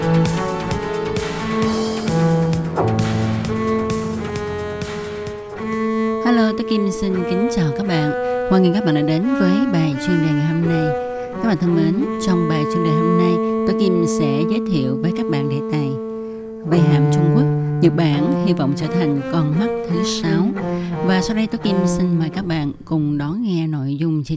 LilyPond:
\new Staff \with { instrumentName = "double bass" } { \time 4/4 \tempo 4 = 86 e8 fis8 gis4 a4 e4 | a,4 a4 gis2 | a2~ a16 ais4 b8.~ | b4~ b16 cis'4 d'4 b8.~ |
b16 fis8 g8 a2~ a8.~ | a1 | d2 f4 ais8 c'8 | ais8 a8 g8 f8 dis4 f4 | }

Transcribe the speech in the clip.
Hello, tôi Kim xin kính chào các bạn. Hoan nghênh các bạn đã đến với bài chuyên đề ngày hôm nay. Các bạn thân mến, trong bài chuyên đề hôm nay, tôi Kim sẽ giới thiệu với các bạn đề tài về hạm Trung Quốc, Nhật Bản hy vọng trở thành con mắt thứ sáu. Và sau đây tôi Kim xin mời các bạn cùng đón nghe nội dung chi